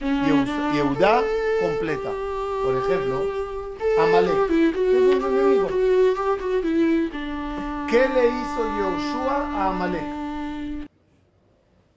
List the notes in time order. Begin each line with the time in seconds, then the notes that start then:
0.01 C#4
0.46 D4
0.94 A4
1.88 G4
3.79 A4
4.26 G4
4.49 E4
4.74 F#4
5.20 G4
5.69 F#4
6.15 G4
6.39 F#4
6.62 E4
7.12 D4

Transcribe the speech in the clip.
y Eudá completa. Por ejemplo, Amalek, que es un enemigo. ¿Qué le hizo Yoshua a Amalek?